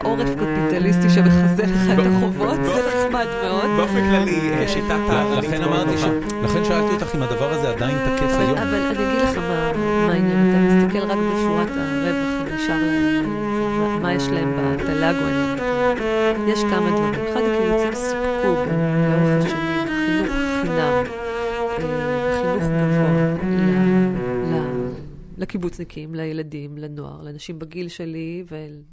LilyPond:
\new Staff \with { instrumentName = "cello" } { \time 4/4 \tempo 4 = 77 cis8 dis8 f4 fis4 cis8 b8 | ais8 gis8 g8 dis8 gis4 dis4 | gis4 ais4 c'4 cis'8 c'8 | ais8 gis8 fis4 gis4 cis'4 |
dis'4 gis4 cis4 cis'4 | b8 a8 gis4 a4 b4 | e4 e'8 dis'8 cis'8 b8 ais4 | b4 e4 fis4 b,4 | }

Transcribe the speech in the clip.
עורף קפיטליסטי שמכסה לך את החובות, זה נחמד מאוד. באופן כללי, אה, כן. שיטת הערנית מאוד נוחה. לכן שאלתי אותך אם הדבר הזה עדיין תקף היום. אבל אני אגיד לך מה העניין, אתה מסתכל רק בשורת הרווח, אם נשאר להם, אה, מה יש להם בתל"ג או אין להם בתל"ג. יש כמה דברים. אחד, הקיבוצים סיפקו ב, לאורך השנים חינוך חינם אה, וחינוך גבוה ל, ל, לקיבוצניקים, לילדים, לנוער, לאנשים בגיל שלי